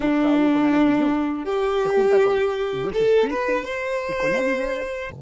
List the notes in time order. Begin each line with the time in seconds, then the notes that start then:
0.00 D4
1.44 G4
2.93 A4
3.30 B4
3.65 C5